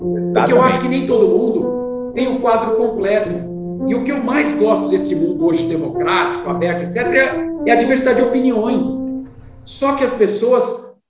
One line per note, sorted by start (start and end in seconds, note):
0.00 1.08 F3
1.09 1.59 A3
1.59 2.14 B3
2.16 2.42 C4
2.42 2.66 A#3
2.66 2.93 A3
2.96 3.23 G3
3.25 3.79 F3
3.79 4.31 C4
4.31 5.39 D4
5.39 5.93 E4
5.94 6.44 F4
6.44 6.99 F3
7.03 7.30 F4
7.31 7.57 E4
7.57 7.82 D4
7.82 8.09 C4
8.12 8.66 A#3
8.66 9.20 C4